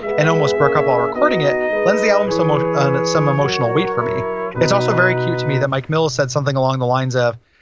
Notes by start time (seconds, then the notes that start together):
0.00 G#3 B3 G#4 E5
0.58 A#3 C#4
1.14 B3 D#4 F#4 D#5
1.70 G#3 B4
2.27 E3 G#4 C#5
3.38 F#3 F#4 A#4
3.98 E4
4.54 B2 D#4 F#4 B4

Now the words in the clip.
and almost broke up while recording it, lends the album some uh, some emotional weight for me. It's also very cute to me that Mike Mills said something along the lines of,